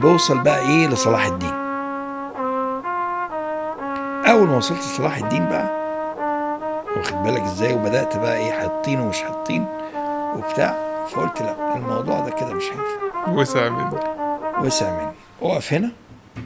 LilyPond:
\new Staff \with { instrumentName = "trombone" } { \time 4/4 \tempo 4 = 127 f'4 fis'4 c'4 cis'4~ | cis'4 c'4 f'4 dis'4 | cis'2. dis'4~ | dis'4 d'4 dis'8 gis'8 d'4 |
dis'1~ | dis'4 d'4 dis'4. f'8 | dis'8 d'8 c'8 d'8 dis'8 g'8 gis'8 g'16 f'16 | dis'16 d'16 c'8 f'8 dis'8 d'8 dis'16 f'16 dis'4 | }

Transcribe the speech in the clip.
بوصل بقى إيه لصلاح الدين اول ما وصلت لصلاح الدين بقى واخد بالك إزاي وبدات بقى إيه حاطين ومش حاطين وبتاع فقلت لا الموضوع ده كده مش هينفع وسع مني. وسع مني. اقف هنا.